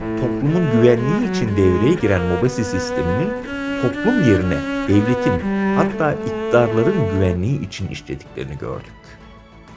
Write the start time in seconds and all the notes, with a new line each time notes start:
0.00 A2
0.49 A3
0.97 G#3
1.23 F#3
1.48 G#3
1.98 A#3
2.45 B3
3.46 C#4
3.94 D4
4.42 C#4
4.90 B3
5.41 G3
5.91 A3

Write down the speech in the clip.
toplumun güvenliği için devreye giren MOBESE sisteminin toplum yerine devletin hatta iktidarların güvenliği için işlediklerini gördük.